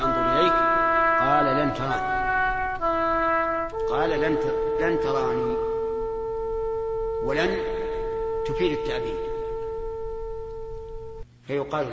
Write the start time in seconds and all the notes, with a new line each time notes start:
0.00 E4
1.87 F#4
2.79 E4
3.72 A4